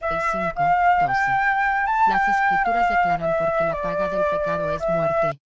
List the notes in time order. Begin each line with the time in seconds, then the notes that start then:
0.01 E5
0.55 F5
1.07 G5
1.86 A5
2.12 G5
2.64 F5
3.20 E5
3.72 D5
4.79 E5